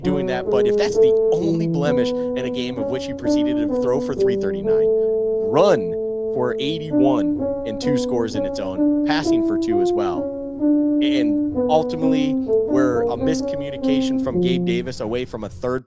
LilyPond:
\new Staff \with { instrumentName = "tuba" } { \time 4/4 \tempo 4 = 130 fis4 gis4 a4 e4 | b2 cis'4 d'4 | b4 g4 a2~ | a2. d'4 |
cis'4 b4 cis'4 d'4 | e'4 f'4 cis'4 d'4~ | d'4 b4 c'4 a8 d'8 | ais8 c'8 cis'4 c'4 f4 | }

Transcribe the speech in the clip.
doing that but if that's the only blemish in a game of which you proceeded to throw for 339 run for 81 and two scores in its own passing for two as well. And ultimately we're a miscommunication from gabe davis away from a third